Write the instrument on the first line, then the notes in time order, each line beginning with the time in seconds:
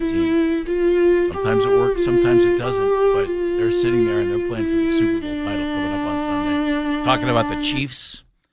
viola
0.00 E4
0.66 F4
1.33 G4
1.95 F4
2.62 G4
3.25 F4
4.56 E4
5.21 D4